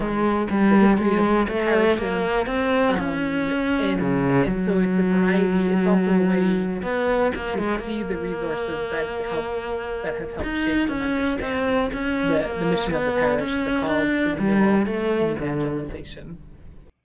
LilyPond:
\new Staff \with { instrumentName = "cello" } { \time 4/4 \tempo 4 = 121 gis4 g4 gis4 a4 | ais4 c'4 cis'2 | cis4 fis2.~ | fis4.~ fis16 b4 ais8 gis8 ais16~ |
ais1~ | ais4 dis'4 cis'4 c'4 | cis'4 ais4 b4 cis'4 | d'4 g4 a4 d4 | }